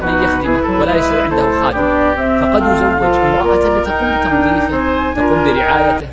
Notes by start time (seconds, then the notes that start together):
0.00 B2 D#4 F#4 B4
0.43 E3 E4 G#4
0.62 F#3 A4
0.87 G#3 B4 E5
1.29 A3 A4 C5
1.71 B3 D4 G4 D5
2.15 C4 E5
2.58 A3 F4 F5
2.98 F3 F4 A4
3.42 A#3 A#4 D5
3.84 D#4 G5
4.28 D4
4.70 C4 C5 G#5
5.13 D4 F4
5.20 A#4
5.55 D#4 G5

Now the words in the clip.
من يخدمه ولا ليس عنده خادم فقد يزوج امرأة لتقوم بتنظيفه تقوم برعايته